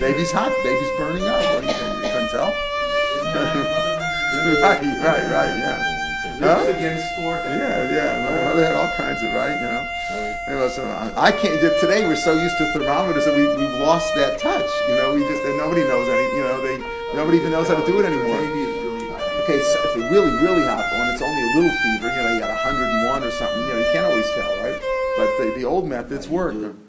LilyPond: \new Staff \with { instrumentName = "violin" } { \time 4/4 \tempo 4 = 75 c''4. d''8 dis''4 d''4 | dis''4 f''4 g''2 | f''1~ | f''2 d''4 f''4 |
d''4 dis''4 d''4 c''4~ | c''4 ais'2. | d''4 e''4 f''8 a''8 g''8 f''8 | e''4 d''2 c''4 | }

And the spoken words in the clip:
Baby's hot. Baby's burning up. What do you think? You couldn't tell? Isn't that your mother measured Right, right, right, yeah. Mm-hmm. Lips against forehead. Yeah, yeah. My mother had all kinds of right, you know. Right. Uh, I can't. Today we're so used to thermometers that we we've lost that touch. You know, we just and nobody knows any. You know, they oh, nobody even knows how to do it anymore. Baby is really hot. Okay, so if it's really really hot, when it's only a little fever, you know, you got 101 or something. You know, you can't always tell, right? But the, the old methods work.